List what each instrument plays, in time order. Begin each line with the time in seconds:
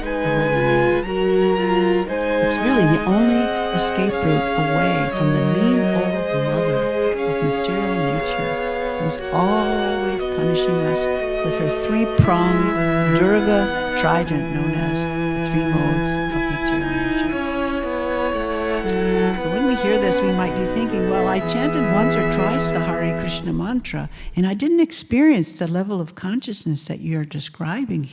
0.00 cello G#3, viola D#4, violin B4 G#5
0.54 viola F4
1.02 cello F#3, viola F#4, violin A#4 A#5
1.57 viola F4
2.06 cello G#3, viola D#4, violin C5 G#5
2.56 violin D#5
3.08 cello C4, viola G#4, violin F#5
4.09 cello C#4, violin C#5 F5
5.11 cello F#3, viola A#4, violin D#5
6.10 cello G#3, viola G#4, violin C5
7.12 cello C#4, violin C#5 F5
8.20 cello B3
9.18 cello A#3, viola F#4, violin F#5
10.19 cello B3, violin B4 D#5
11.19 cello A3
12.22 cello G#3, viola E4, violin E5
12.75 cello E3
13.22 cello B3, violin F#5
13.74 viola D#4
14.25 cello E3, viola E4, violin G#5
16.31 cello E4
16.80 cello D#4
17.31 cello C#4, violin C#5
17.83 cello B3
18.33 cello A3, violin F#5
18.83 cello F#3, violin A4
19.36 cello B3, violin B4
19.85 viola C#4
20.36 cello B2, viola D#4
20.88 violin A4
21.13 violin E5
21.39 cello E3, viola B3, violin G#4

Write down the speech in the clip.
the holy name. It's really the only escape route away from the mean old mother of material nature who's always punishing us with her three pronged Durga trident known as the three modes of material nature. So when we hear this, we might be thinking, well, I chanted once or twice the Hare Krishna mantra, and I didn't experience the level of consciousness that you're describing